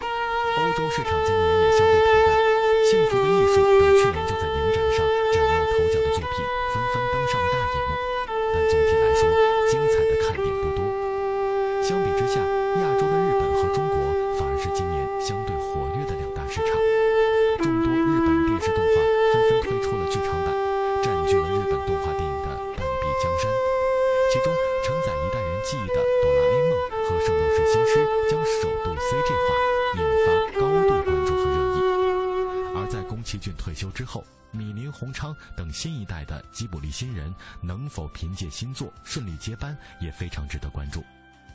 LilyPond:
\new Staff \with { instrumentName = "violin" } { \time 4/4 \tempo 4 = 58 ais'4 a'2 g'4 | a'2 b'2 | a'2 g'2~ | g'1 |
a'4 e'4 a'4 g'4~ | g'2 c''2~ | c''4 b'4 a'2 | b'4 a'8 g'8 fis'2 | }